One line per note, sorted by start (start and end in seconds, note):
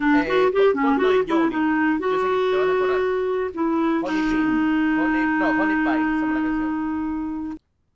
0.00 0.24 D4
0.27 0.52 F#4
0.52 0.74 G4
0.74 0.97 C#4
0.97 1.22 F#4
1.27 1.50 E4
1.50 1.99 D#4
1.99 3.50 F#4
3.54 4.04 E4
4.04 7.57 D#4